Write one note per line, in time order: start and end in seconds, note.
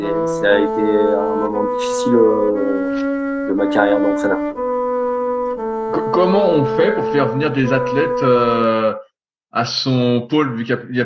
0.00 0.49 E3
0.49 1.50 A3
1.51 2.52 B3
2.52 3.54 C#4
3.55 4.54 D4
4.54 5.56 B3
5.56 7.59 A3
7.63 8.64 B3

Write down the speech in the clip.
ça a été un moment difficile de ma carrière d'entraîneur. Comment on fait pour faire venir des athlètes à son pôle, vu qu'il y, a